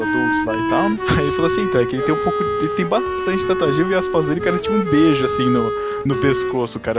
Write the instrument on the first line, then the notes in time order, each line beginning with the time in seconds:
clarinet
0.00 D#4
0.46 E4
0.97 F#4
1.94 G#4
2.93 F#4
4.37 G#4
4.62 A4
4.84 G#4
6.07 F#4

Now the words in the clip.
adultos lá e tal, né? Aí ele falou assim, então, é que ele tem um pouco, ele tem bastante tatuagem. Eu vi as fotos dele, cara tinha um beijo, assim, no, no pescoço, cara.